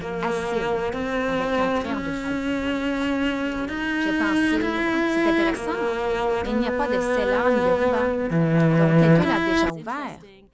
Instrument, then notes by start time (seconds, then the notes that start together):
cello
0.00 A#3
0.92 C4
1.85 C#4
3.68 D#4
4.61 E4
5.55 A#3
6.45 B3
8.30 E3
9.23 E4